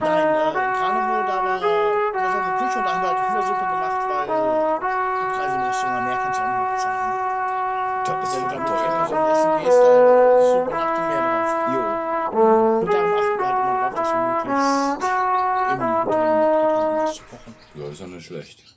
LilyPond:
\new Staff \with { instrumentName = "trombone" } { \time 4/4 \tempo 4 = 112 dis'4 fis'2 gis'4 | fis'1 | dis'4 fis'2.~ | fis'1 |
e'4 dis'4 b2 | e'2. a4 | gis'4 fis'4 e'4 cis'4 | fis'4. e'8 dis'2 | }